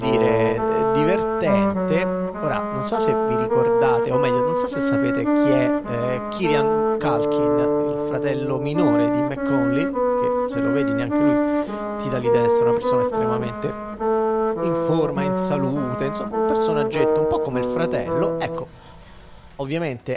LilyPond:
\new Staff \with { instrumentName = "bassoon" } { \time 4/4 \tempo 4 = 103 a,4 a4. g8 fis4 | gis4 a4 ais4 b4 | cis'4 d'4 gis4 a4 | d2. d'4 |
cis'4 b4 cis'4 d'4 | gis4 ais4 b8 a8 gis4 | a4 e4 fis4 gis4 | a4 dis4 b,4 e4 | }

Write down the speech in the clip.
dire, divertente Ora, non so se vi ricordate, o meglio, non so se sapete chi è eh, Kirian Kalkin, il fratello minore di McConley, che se lo vedi neanche lui ti dà l'idea di essere una persona estremamente in forma, in salute, insomma un personaggetto un po' come il fratello. Ecco, ovviamente